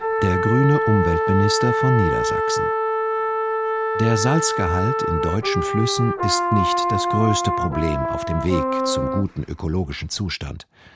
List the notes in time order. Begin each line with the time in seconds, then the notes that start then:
0.00 A4
5.43 G4
6.18 F4
7.71 E4
8.48 C4